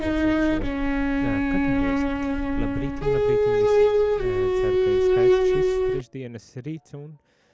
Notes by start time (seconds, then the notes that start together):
0.00 D#4
0.62 C#4
3.01 G#4
4.19 F#4